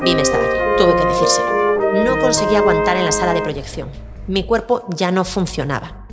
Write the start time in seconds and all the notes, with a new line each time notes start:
0.00 C4 G4 C5 D#5
0.30 A#3
0.58 G#3 F4
0.87 F3
1.17 A#3 D5
1.47 G#3 A#4
1.64 G#4
1.77 G3 D#4 A#4 D#5
2.06 D#3
2.35 G#3 G#4 C5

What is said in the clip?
Wim estaba allí, tuve que decírselo. No conseguí aguantar en la sala de proyección. Mi cuerpo ya no funcionaba.